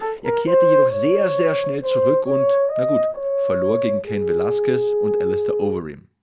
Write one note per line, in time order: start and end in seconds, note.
0.00 0.20 A4
0.24 0.46 A#4
0.46 0.90 C5
0.90 1.79 C#5
1.81 2.24 C5
2.24 2.68 C#5
2.68 3.13 D#5
3.14 4.03 C#5
4.04 5.83 G#4